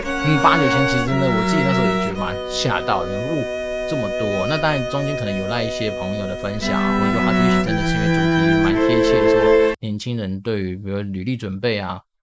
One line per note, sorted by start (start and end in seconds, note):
0.00 1.05 A#3
0.00 1.08 C#4
0.00 1.09 C#5
0.00 1.06 F#5
1.06 2.15 F#3
1.06 6.61 F#4
1.06 2.14 A#4
1.06 2.11 E5
2.14 6.60 B3
2.14 8.72 B4
2.14 6.61 D#5
6.60 7.13 G3
6.60 7.67 B3
6.60 7.66 E5
7.14 7.64 F#3
7.64 8.70 E3
7.64 9.75 E4
7.64 8.71 G5
8.72 9.75 A3
8.72 9.75 A4
8.72 9.75 C5